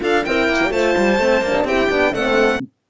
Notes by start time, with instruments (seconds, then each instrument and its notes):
0.00 cello D4, horn F4, clarinet A4, violin F5
0.24 cello C4, horn E4, clarinet A#4, violin G5
0.48 cello A#3
0.70 cello A3, horn F4, clarinet C5, violin A5
0.97 cello G3
1.18 cello A3, horn C4
1.41 cello A#3, horn D4
1.64 cello C4, horn E4, clarinet G4, violin G5
1.90 cello B3, horn D4
2.12 cello A3, horn C4, clarinet A4, violin F#5